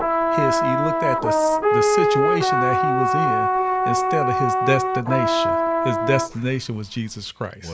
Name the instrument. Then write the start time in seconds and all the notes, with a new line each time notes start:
trombone
0.00 E4
1.24 D#4
1.62 G#4
2.40 F#4
5.08 E4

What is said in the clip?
his he looked at the the situation that he was in instead of his destination. His destination was Jesus Christ.